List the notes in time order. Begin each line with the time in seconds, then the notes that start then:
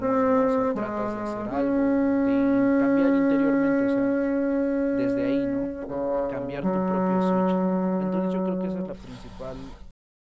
0.00 C4
0.74 G#3
1.49 C#4
5.88 C#3
6.62 F#3